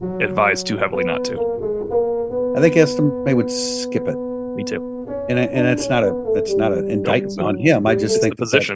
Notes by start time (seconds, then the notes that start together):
0.00 F#3
0.92 B3
1.36 A#3
1.61 G#3
1.89 A#3
2.30 B3
5.07 C#4
5.55 D4
5.79 C#4
6.01 B3
6.24 A3
6.47 G3
7.38 F#3
7.85 G3
8.07 A3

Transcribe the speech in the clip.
advised too heavily not to. I think Estime would skip it. Me too. And and it's not a it's not an indictment no, on him. I just it's think the position.